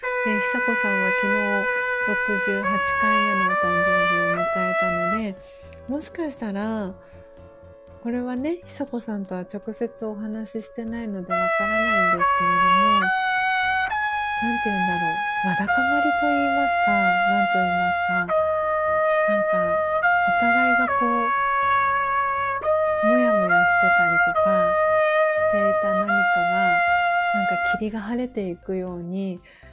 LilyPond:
\new Staff \with { instrumentName = "trumpet" } { \time 4/4 \tempo 4 = 69 b'2. cis''4 | d''4 e''4 cis''2~ | cis''1~ | cis''4 e''4 cis''4 fis''4 |
gis''2 f''2~ | f''4 dis''2 f''4 | cis''2 dis''4 f''4 | dis''2 f''2 | }